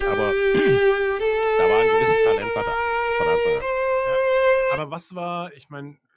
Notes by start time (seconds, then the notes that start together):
0.00 G4
1.19 A4
2.40 A#4
3.61 C5